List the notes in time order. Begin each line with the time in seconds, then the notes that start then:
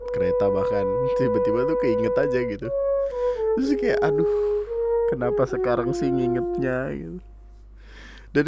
0.00 B4
2.61 C#5
3.10 B4
3.35 A4
3.63 G#4
4.66 A#4
5.20 G#4
5.47 F#4
5.72 F4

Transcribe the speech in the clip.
kereta bahkan. Tiba-tiba tuh keinget aja gitu terus kayak aduh kenapa sekarang sih ngingetnya? Gitu. Dan